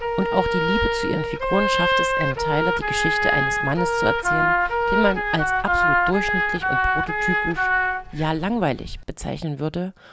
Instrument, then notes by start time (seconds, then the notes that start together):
oboe
0.00 A#4
1.40 C5
2.36 A#4
2.80 G#4
3.76 A#4
4.23 F4
4.69 A#4
5.15 G#4
5.38 F#4
5.66 F4
6.12 G#4
6.60 F#4
7.07 G#4
7.55 F#4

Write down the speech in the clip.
und auch die Liebe zu ihren Figuren schafft es Ann Tyler, die Geschichte eines Mannes zu erzählen, den man als absolut durchschnittlich und prototypisch, ja langweilig bezeichnen würde